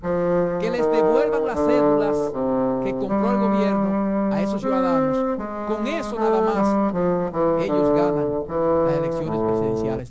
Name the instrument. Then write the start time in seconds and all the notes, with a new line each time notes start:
bassoon
0.02 F3
0.76 D#3
1.53 D3
2.32 C3
3.07 G3
4.61 C4
5.37 G#3
6.15 A3
6.53 G3
6.92 F3
7.32 E3
7.66 D3
8.48 E3
9.23 A2